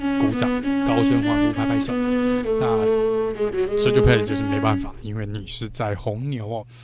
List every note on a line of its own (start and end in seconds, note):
0.00 0.30 C#4
0.32 0.62 B3
0.63 1.22 C#4
1.22 1.53 D4
1.55 1.85 C#4
1.88 2.44 B3
2.44 3.35 A3
3.36 3.51 G#3
3.53 3.67 F#3
3.67 4.27 G#3
4.27 4.88 C#4